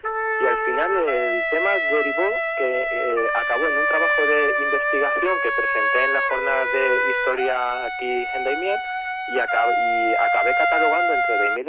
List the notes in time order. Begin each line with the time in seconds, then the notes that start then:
0.03 A4
1.06 E5
3.16 D5
5.25 C#5
6.29 B4
7.37 F#5
9.47 F5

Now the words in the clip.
y al final el tema derivó que eh, acabó en un trabajo de investigación que presenté en la jornada de historia aquí en Daimiel y, acabé, catalogando entre Daimiel